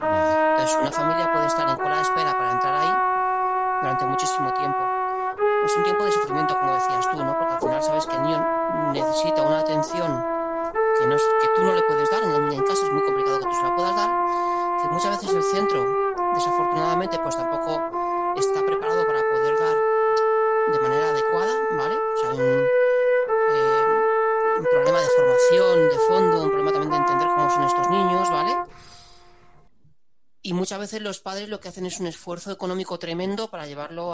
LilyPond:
\new Staff \with { instrumentName = "trombone" } { \time 4/4 \tempo 4 = 67 dis'4 e'4 fis'2~ | fis'2 gis'4 fis'4 | e'8 dis'8 e'4 dis'4 e'4 | a'2 g'4 f'4~ |
f'4 g'4 f'4 e'4 | f'8 g'8 a'2.~ | a'4 b'4 a'4. b'16 c''16 | b'4 a'8 g'8 f'2 | }